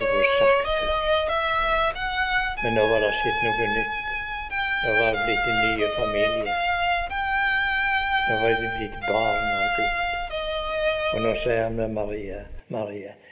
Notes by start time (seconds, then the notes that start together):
0.00 C#5
0.64 D#5
1.28 E5
1.95 F#5
2.56 G#5
4.49 G5
5.13 F5
5.78 D#5
6.45 F5
7.09 G5
9.01 F5
10.30 D#5